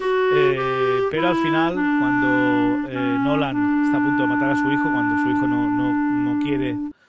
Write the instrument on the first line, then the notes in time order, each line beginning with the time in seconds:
clarinet
0.00 F#4
0.54 G4
1.14 E4
1.72 D4
2.91 C#4
3.49 D4